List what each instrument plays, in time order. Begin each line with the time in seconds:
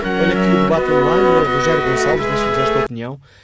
0.00 cello F#3 C#4, viola A#4, oboe F#5
0.35 oboe E5
0.72 cello B3, viola F#4, oboe D#5
1.13 cello C#4
1.44 cello B3 F#4, viola B4
1.81 cello A3
2.17 cello G#3 G#4, oboe E5
2.52 cello A3